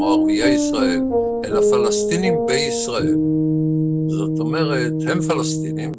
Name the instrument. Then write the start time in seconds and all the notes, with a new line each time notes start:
tuba
0.00 D#4
0.41 D4
0.76 C4
1.10 A#3
1.49 G#3
2.23 A#3
2.99 D#3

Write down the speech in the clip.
או ערביי ישראל, אלא פלסטינים בישראל. זאת אומרת, הם פלסטינים,